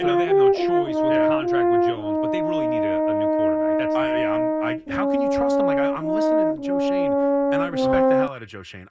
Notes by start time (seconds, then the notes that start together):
0.00 F4
0.27 G4
0.57 F4
0.85 D#4
1.41 F4
1.95 D#4
4.86 C#4
5.98 D#4
6.56 C#4
7.70 C4